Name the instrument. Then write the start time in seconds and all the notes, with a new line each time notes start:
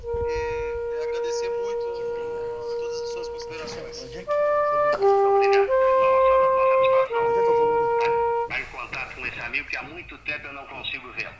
saxophone
0.00 A#4
4.26 D5
4.96 G4
5.67 C5
7.09 A#4